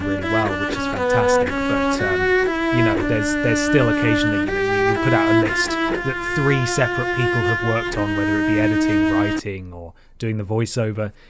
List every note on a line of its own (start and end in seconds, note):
0.00 0.22 D4
0.22 0.47 E4
0.48 0.73 D4
0.74 0.96 C#4
0.96 1.46 B3
1.49 1.98 C#4
1.98 2.46 F#4
2.46 2.96 E4
3.00 4.47 D4
4.47 4.95 G4
4.95 5.45 E4
5.48 5.68 F4
5.68 5.93 E4
5.95 7.93 F4
7.95 9.39 D#4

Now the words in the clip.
really well which is fantastic but um, mm. you know there's there's still occasionally you know you, you put out a list that three separate people have worked on whether it be editing writing or doing the voiceover